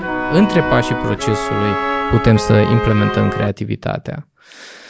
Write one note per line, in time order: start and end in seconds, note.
0.00 1.18 B2
0.00 1.18 D#4
0.00 1.15 F#4
0.00 1.17 B4
1.17 2.32 C#4
1.17 2.91 G#4
1.17 2.33 C#5
1.17 2.33 E5
2.32 3.48 G#3
2.32 3.48 C5
2.32 3.48 D#5
2.92 3.48 F#4